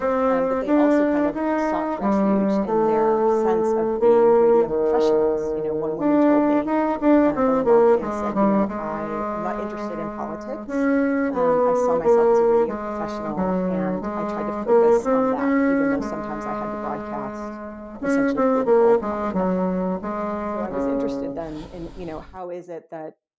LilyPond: \new Staff \with { instrumentName = "bassoon" } { \time 4/4 \tempo 4 = 90 c'4 d'4 dis'4 g4 | a2 ais4 dis4~ | dis4 d'4 dis'8 d'8 c'8 ais8 | gis8 g8 gis2. |
cis'4 b4 ais4 gis4 | fis4 gis4 ais8 c'8 cis'4 | gis2. cis'8 c'8 | ais8 gis8 fis4 gis4 cis4 | }